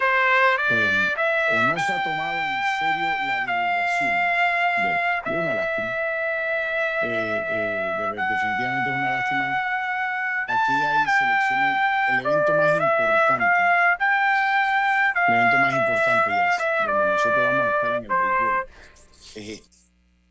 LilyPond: \new Staff \with { instrumentName = "trumpet" } { \time 4/4 \tempo 4 = 103 c''4 d''4 e''4 g''4~ | g''2 f''2~ | f''4 e''2.~ | e''2 fis''2~ |
fis''2 a''4 g''4~ | g''4 d''4 e''4 f''4 | g''2 f''4 e''4 | f''8 e''8 d''2 c''4 | }